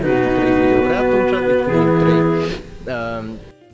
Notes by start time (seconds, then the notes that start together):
0.00 B2 D#4 F#4 B4
0.82 B3
1.66 E3 E4 G#4